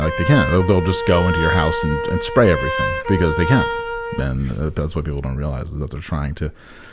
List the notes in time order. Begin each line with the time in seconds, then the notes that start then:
0.00 C5
0.58 A#4
2.42 C5
3.04 A#4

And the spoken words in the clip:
Like they can. They'll, they'll just go into your house and, and spray everything because they can. And that's what people don't realize is that they're trying to.